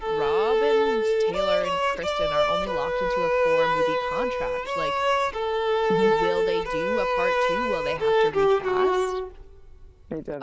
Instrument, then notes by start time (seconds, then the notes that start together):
violin
0.00 A4
1.34 D5
1.63 C#5
2.02 D5
2.66 B4
4.65 C#5
5.33 A4
6.65 B4
7.99 A4
8.33 G4
8.63 F#4